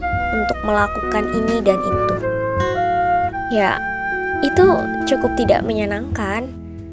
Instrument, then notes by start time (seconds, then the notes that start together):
flute
0.01 F5
0.53 D#5
1.64 D5
2.21 C5
2.74 F5
3.32 G5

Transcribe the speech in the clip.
untuk melakukan ini dan itu. Ya, itu cukup tidak menyenangkan,